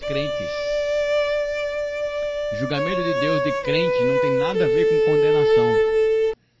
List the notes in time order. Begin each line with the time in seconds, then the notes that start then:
0.02 D5
2.73 C#5
3.64 B4
4.53 A4